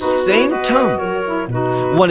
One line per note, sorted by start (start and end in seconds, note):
0.00 1.00 B3
0.00 0.24 D#4
0.00 0.49 F#4
0.00 0.24 B4
0.26 0.48 E4
0.26 0.50 C#5
0.48 1.23 F#4
0.48 0.98 B4
0.48 0.98 D#5
0.98 1.47 F#3
0.98 1.48 A#4
0.98 1.48 C#5
1.24 1.49 E4
1.47 1.97 B2
1.47 1.99 D#4
1.47 1.99 F#4
1.47 1.99 B4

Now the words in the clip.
same tongue, when